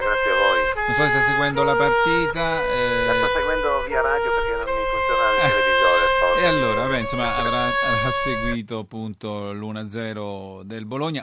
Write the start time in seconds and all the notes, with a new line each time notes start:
0.00 C5
0.75 G#4
1.55 A#4
2.35 B4
3.90 A#4
4.66 C5
6.99 C#5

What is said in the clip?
grazie a voi. Non so se sta seguendo la partita. Eh... La sto seguendo via radio perché non mi funziona il eh. televisore. E allora, vabbè, insomma, avrà, avrà, seguito appunto l'1-0 del Bologna.